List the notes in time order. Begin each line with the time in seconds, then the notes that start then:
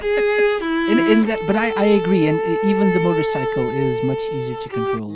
0.01 G#4
0.61 E4
1.26 A4
4.70 G4